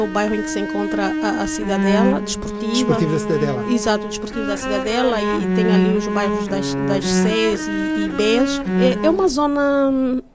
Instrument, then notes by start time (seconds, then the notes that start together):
cello
0.00 D#4
1.62 G3
2.15 G#3
4.32 C#4
4.60 C4
4.86 A#3
5.13 G#3
5.40 F#3
5.94 G#3
6.49 C#3
7.02 F#3
7.28 E4
7.56 D#4
8.11 C#4
8.65 F#3
8.92 G#3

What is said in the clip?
o bairro em que se encontra a, a Cidadela, desportiva. Desportivo da Cidadela. Exato, o Desportivo da Cidadela e, e tem ali os bairros das, das Cs e, e Bs. É, é uma zona hum,